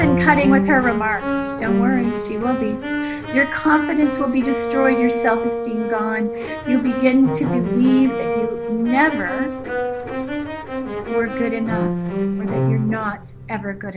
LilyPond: \new Staff \with { instrumentName = "double bass" } { \time 4/4 \tempo 4 = 149 f4 g4 gis4 cis'4 | g4 gis4 c'4 d'4 | dis'4~ dis'16 d'8. c'4 ais4~ | ais1 |
dis'8 d'8 c'4 dis8 f8 g8 gis8 | ais2 dis'8 d'8 c'4 | b4 c'8 d'8 dis'8 c'8 gis8 ais8 | c'4 f4 g4 c4 | }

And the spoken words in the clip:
and cutting with her remarks. Don't worry she will be. Your confidence will be destroyed your self-esteem gone. You'll begin to believe that you never were good enough or that you're not ever good